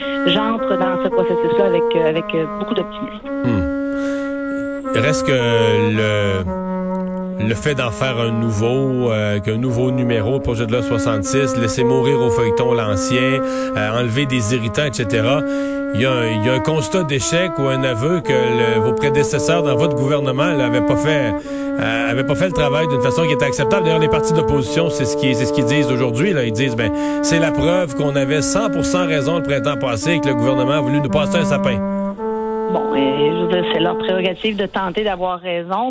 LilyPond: \new Staff \with { instrumentName = "bassoon" } { \time 4/4 \tempo 4 = 56 cis'8 c'8 ais4 gis4 cis'4~ | cis'8 c'8 ais8 gis8 fis4 gis4~ | gis4 cis4 cis'8 c'8 ais4 | c'4 gis4 cis'4 dis'4 |
e'4 a4 d4 d'4 | cis'4 b4 a4 d4~ | d4 d'4 cis'2 | d'4 g4 a2 | }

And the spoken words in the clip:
j'entre dans ce processus-là avec, euh, avec euh, beaucoup d'optimisme. Hmm. Reste que le le fait d'en faire un nouveau, euh, qu'un nouveau numéro, le projet de loi 66, laisser mourir au feuilleton l'ancien, euh, enlever des irritants, etc. Il y, a un, constat d'échec ou un aveu que vos prédécesseurs dans votre gouvernement n'avaient pas fait euh, avaient pas fait le travail d'une façon qui était acceptable. D'ailleurs, les partis d'opposition, c'est ce qui c'est ce qu'ils disent aujourd'hui. Là, ils disent ben c'est la preuve qu'on avait 100% raison le printemps passé et que le gouvernement a voulu nous passer un sapin. Bon, je veux c'est leur prérogative de tenter d'avoir raison.